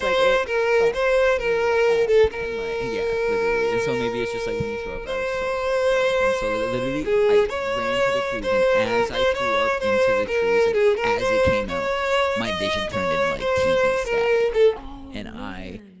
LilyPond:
\new Staff \with { instrumentName = "violin" } { \time 4/4 \tempo 4 = 130 c''4 ais'4 c''4 ais'4~ | ais'8 a'8 ais'2.~ | ais'2. c''4~ | c''2.~ c''16 gis'8.~ |
gis'16 cis''2 c''4 ais'8 c''16~ | c''16 cis''4 c''4 ais'4 gis'8 ais'16~ | ais'16 c''4 cis''4.~ cis''16 dis''4 | cis''4 c''4. ais'4 a'8 | }